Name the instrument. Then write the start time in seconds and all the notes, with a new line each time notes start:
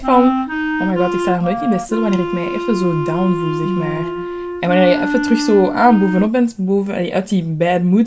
clarinet
0.02 C4
0.47 D#4
0.93 F4
1.40 A#3
1.89 F4
4.65 D4
5.83 D#4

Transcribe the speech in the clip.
Van, oh my god, ik sta daar nooit niet bij stil wanneer ik mij even zo down voel, zeg maar. Ja. En wanneer je even terug zo aan bovenop bent, boven, allee, uit die bad mood,